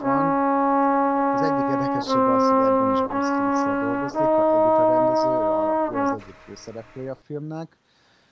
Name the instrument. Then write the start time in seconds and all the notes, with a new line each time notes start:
trombone
0.00 C#4
2.05 C4
3.11 C#4
4.13 D#4
5.92 C#4